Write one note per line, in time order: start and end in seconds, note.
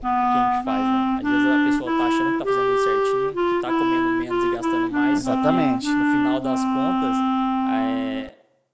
0.02 0.63 B3
0.64 1.21 C4
1.21 1.83 D4
1.83 2.43 E4
2.43 3.33 G4
3.33 3.64 F4
3.64 4.26 E4
4.26 4.57 F4
4.59 4.90 E4
4.90 5.20 D4
5.20 5.81 C4
5.81 6.40 D4
6.40 8.24 C4